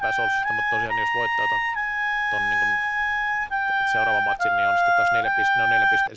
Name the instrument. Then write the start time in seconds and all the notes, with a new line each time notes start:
clarinet
0.00 G5
0.43 G#5
0.89 A#5
1.74 G#5
3.49 G5
4.38 F5
5.23 G5